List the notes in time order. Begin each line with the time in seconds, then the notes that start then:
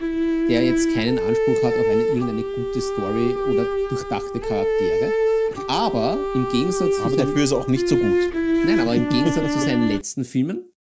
0.00 E4
1.07 A4
2.20 G4
4.41 A4
5.55 G4
7.76 F4
8.33 E4
8.89 D4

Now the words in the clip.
der jetzt keinen Anspruch hat auf eine irgendeine gute Story oder durchdachte Charaktere. Aber im Gegensatz zu Aber dafür ist er auch nicht so gut. nein, aber im Gegensatz zu seinen letzten Filmen